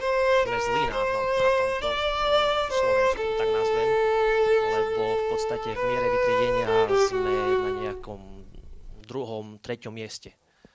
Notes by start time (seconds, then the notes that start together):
0.00 C5
0.45 A#4
0.91 C5
1.81 D5
2.70 C5
3.16 A4
5.75 B4
6.65 A4
6.88 G4
7.11 F#4